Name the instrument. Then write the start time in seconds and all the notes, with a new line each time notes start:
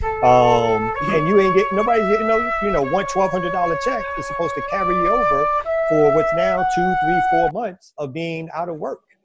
flute
0.02 A4
0.95 C#5
1.87 E5
2.83 C#5
4.68 D5
5.64 E5
6.57 F#5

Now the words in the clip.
um, and you ain't getting nobody's getting no you know one twelve hundred dollar check is supposed to carry you over for what's now two three four months of being out of work